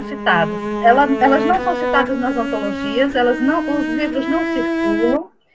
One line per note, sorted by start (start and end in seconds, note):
0.00 1.01 G#3
1.01 1.53 A3
1.57 2.06 B3
2.06 3.10 C#4
3.12 4.13 D#4
4.13 5.17 E4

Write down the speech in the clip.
citadas. Elas, não são citadas nas antologias, elas não, os livros não circulam,